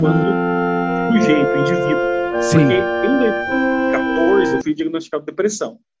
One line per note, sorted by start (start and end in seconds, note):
0.00 1.17 F3
0.00 1.13 C4
0.00 0.87 A4
0.00 2.31 F5
0.87 1.16 A#4
1.13 2.31 A3
1.13 3.44 F4
1.13 2.31 C5
2.31 3.46 A#3
2.31 3.46 D5
2.31 4.61 G5
3.47 4.61 C4
3.47 4.61 E4
3.47 4.04 C5
4.06 4.61 A#4